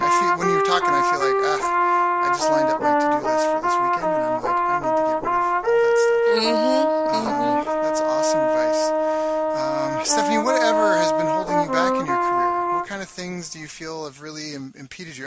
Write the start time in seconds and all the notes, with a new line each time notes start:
0.00 F4
0.41 G4
0.81 F4
1.19 G4
1.61 F4
2.40 D#4
2.81 D4
3.24 D#4
3.62 F4
4.01 D#4
4.46 F4
4.82 D#4
5.24 F4
5.63 A#4
6.43 D#4
7.28 D4
7.65 D#4
10.07 D4
10.46 D#4
11.47 D4
11.67 C4
12.07 F4